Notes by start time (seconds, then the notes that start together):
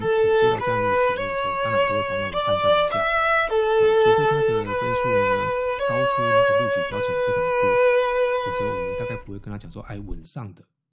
0.00 A4
0.59 B4
1.16 C#5
2.32 D5
2.91 E5
3.49 A4
4.65 B4
5.78 C#5
6.91 B4